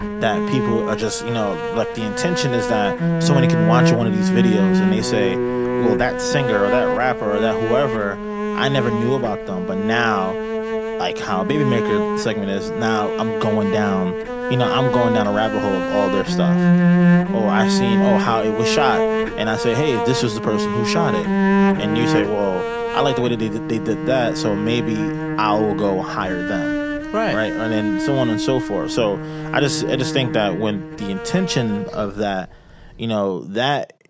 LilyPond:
\new Staff \with { instrumentName = "cello" } { \time 4/4 \tempo 4 = 60 gis4 ais4 b4 e4 | fis4 b,4 b4 a4 | gis4~ gis16 a2 gis8.~ | gis16 a2 b4 c'8.~ |
c'16 f4 g4 a4 ais8.~ | ais16 gis4 g8 dis8 ais4 dis8.~ | dis2~ dis16 d'8. dis'4~ | dis'4 dis2 ais4 | }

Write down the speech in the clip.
that people are just, you know, like the intention is that somebody can watch one of these videos and they say, well, that singer or that rapper or that whoever, I never knew about them, but now, like how Baby Maker segment is, now I'm going down, you know, I'm going down a rabbit hole of all their stuff. Oh, or I've seen, oh, how it was shot. And I say, hey, this was the person who shot it. And you say, well, I like the way that they they did that, so maybe I will go hire them right right and then so on and so forth so i just i just think that when the intention of that you know that